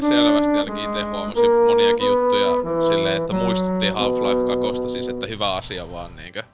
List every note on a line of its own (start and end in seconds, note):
0.00 0.66 D4
0.66 1.32 G#3
1.34 1.98 A#3
1.98 2.63 B3
2.63 3.28 E3
3.30 3.95 F#3
3.95 5.27 B2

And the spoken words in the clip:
selvästi ainakin itse huomasi moniakin juttuja silleen, että muistutti Half-Life 2 siis, että hyvä asia vaan niinkö.